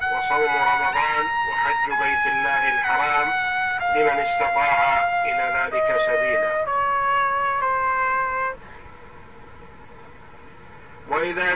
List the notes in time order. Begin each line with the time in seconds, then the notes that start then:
0.00 F#5
0.93 A#5
1.90 G#5
2.84 F#5
3.79 F5
5.71 D#5
6.66 C#5
7.61 C5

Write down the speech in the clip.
وصوم رمضان وحج بيت الله الحرام لمن استطاع إلى ذلك سبيلا. وإذا